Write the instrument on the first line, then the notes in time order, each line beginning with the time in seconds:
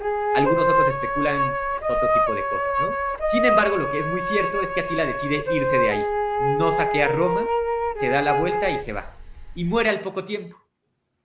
flute
0.00 G#4
0.45 C5
0.89 C#5
1.81 D#5
2.26 C#5
3.19 D#5
3.62 C#5
5.45 C5
5.90 G#4
7.03 A#4
7.95 G#4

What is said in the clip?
Algunos otros especulan, pues, otro tipo de cosas, ¿no? Sin embargo, lo que es muy cierto es que Atila decide irse de ahí. No saquea Roma, se da la vuelta y se va. Y muere al poco tiempo.